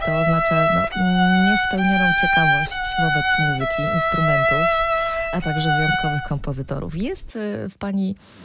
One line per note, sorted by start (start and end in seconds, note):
0.00 0.90 E5
0.91 1.77 F#5
1.77 2.67 G5
2.70 3.59 F#5
3.59 5.39 E5
5.41 6.31 F#5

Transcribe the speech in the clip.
To oznacza no, niespełnioną ciekawość wobec muzyki, instrumentów, a także wyjątkowych kompozytorów. Jest y, w pani,